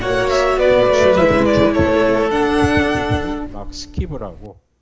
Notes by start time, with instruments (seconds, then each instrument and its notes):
0.00 cello A#3, viola F#4, violin C#5 F#5
0.29 violin E5
0.57 cello B3, violin B4 D5
0.87 cello A3
1.16 cello G#3, viola E4, violin E5
1.45 violin D5
1.72 cello A3, violin A4 C#5
2.30 cello D4, viola D4, violin F#5